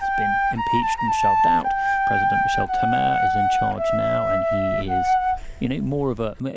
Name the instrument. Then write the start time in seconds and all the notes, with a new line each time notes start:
flute
0.00 G5
0.56 A#5
0.82 A5
0.97 A#5
1.08 A5
1.63 G5
2.66 F#5
3.76 E5
4.86 F#5